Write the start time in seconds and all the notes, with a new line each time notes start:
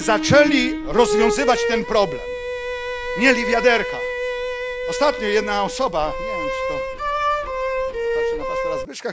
0.00 D#4
0.93 G#4
1.39 A#4
1.83 B4
6.04 C5
6.98 D5
7.46 C5
7.93 A#4
8.39 C5